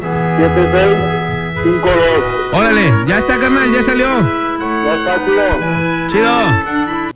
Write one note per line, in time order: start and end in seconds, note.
0.00 2.05 E3
0.00 1.54 B3
0.00 1.55 G#4
0.00 2.03 E5
1.54 2.04 G#4
1.54 2.55 B4
2.04 2.57 B3
2.04 2.54 F#4
2.04 2.56 D#5
2.54 3.06 C#4
2.54 3.05 E4
2.54 2.80 G#4
2.54 3.06 C#5
2.81 3.06 A#4
3.06 3.57 B3
3.06 4.07 F#4
3.06 4.58 B4
3.06 4.07 D#5
3.59 4.09 A3
4.07 4.60 G#3
4.07 5.09 E4
4.07 4.59 E5
4.59 5.11 A3
4.59 5.10 C#5
4.59 5.60 F#5
5.10 5.59 B3
5.10 5.62 D#4
5.10 6.10 B4
5.59 6.10 E3
5.59 6.64 E4
5.59 6.11 G#5
6.10 6.62 C#4
6.10 7.11 A4
6.10 6.65 A5
6.65 7.11 D4
6.65 6.86 D4
6.65 6.86 F#5
6.86 7.11 E4
6.86 7.11 B5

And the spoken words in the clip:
76, 52. Órale, ya está, carnal, ya salió. Ya está, chido. Chido.